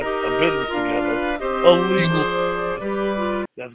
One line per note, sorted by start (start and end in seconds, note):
0.00 0.70 D#4
0.00 0.67 G4
0.00 1.02 A#4
0.00 0.71 D#5
0.67 1.41 D4
0.67 1.36 F4
0.67 1.38 F5
1.03 1.38 B4
1.38 2.07 C4
1.38 2.08 G4
1.38 2.80 C5
1.38 1.73 D#5
1.73 3.45 D5
2.07 2.77 F3
2.07 2.79 G#4
2.80 3.45 G3
2.80 3.15 G4
2.80 3.45 B4
3.16 3.45 F4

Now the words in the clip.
a, a business together, a legal business that's